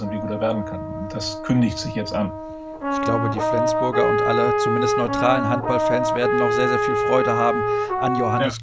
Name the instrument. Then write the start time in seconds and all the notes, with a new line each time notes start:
trombone
0.00 D#4
2.80 C#4
3.38 D#4
3.92 G#4
5.06 C#4
5.64 D#4
6.20 G#4
7.89 F#4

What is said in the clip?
und wie gut er werden kann. Das kündigt sich jetzt an. Ich glaube, die Flensburger und alle zumindest neutralen Handballfans werden noch sehr, sehr viel Freude haben an Johannes ja.